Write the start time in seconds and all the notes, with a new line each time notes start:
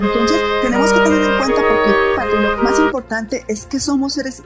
0.00 G#3 G#4 C5 D#5
0.70 G3 A#4
1.09 C5
1.44 D#3 G#4 C#5
1.83 G4
2.18 G#3 G#4 C5
2.56 G4 A#4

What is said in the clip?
Entonces tenemos que tener en cuenta porque, Patri, lo más importante es que somos seres